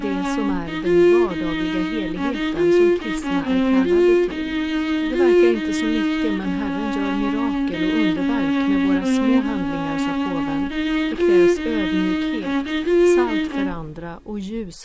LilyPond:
\new Staff \with { instrumentName = "viola" } { \time 4/4 \tempo 4 = 140 cis'4. dis'8 f'4 dis'4~ | dis'4 cis'8 dis'8 f'4 dis'8 cis'8 | c'4 f'4 dis'2 | f'4 dis'2 cis'4~ |
cis'2 dis'4 cis'4~ | cis'4 c'4 cis'2~ | cis'4 dis'4 f'4 dis'4~ | dis'4 cis'8 dis'8 f'4 dis'8 cis'8 | }